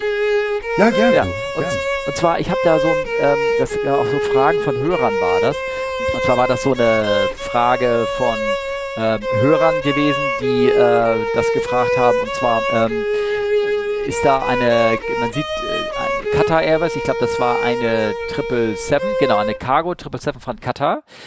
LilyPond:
\new Staff \with { instrumentName = "violin" } { \time 4/4 \tempo 4 = 98 gis'4 ais'8 c''8 cis''2 | c''4 ais'4 gis'2 | ais'4 c''2 cis''8 c''8 | cis''2. c''4 |
cis''4 gis'4 ais'4 b'4 | cis''4 gis'2 ais'8 b'8 | cis''8 ais'8 dis''4 cis''8 gis'8 ais'4~ | ais'2. c''4 | }